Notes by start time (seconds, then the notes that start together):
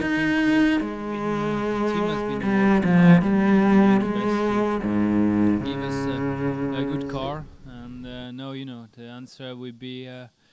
0.00 D#4
0.80 G#3
2.42 G3
2.84 F3
3.21 G3
4.00 G#3
4.83 G#2
5.60 C#3